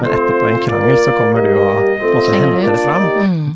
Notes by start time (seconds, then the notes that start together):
0.00 A3 C4 F4 C5
0.68 A#3 D5
1.33 G3 G4 D#5
1.98 A3 C4 F4
2.60 A#3 D4 D5
2.96 D#4 G4